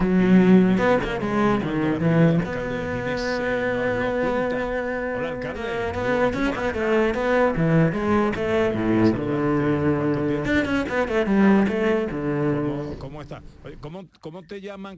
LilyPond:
\new Staff \with { instrumentName = "cello" } { \time 4/4 \tempo 4 = 149 fis2 b8 ais8 gis4 | dis4 e4 b2~ | b1~ | b4.~ b16 ais4 b4 cis'16~ |
cis'16 b8 a4 b4 e4 gis16~ | gis8. a4 a,4 d4~ d16~ | d2 d'8 cis'8 b8 a8 | g4 a4 d2 | }